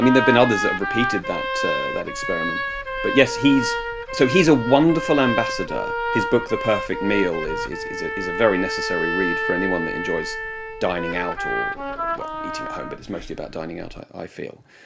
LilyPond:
\new Staff \with { instrumentName = "oboe" } { \time 4/4 \tempo 4 = 148 dis'4 gis'4 g'4 c''4~ | c''4 cis''2 c''4 | ais'2 c''4 ais'4 | c''2 ais'2 |
c''4 ais'4 c''8 ais'8 a'4~ | a'1~ | a'2. b'8 a'8 | g'4 cis'8 e'8 dis'2 | }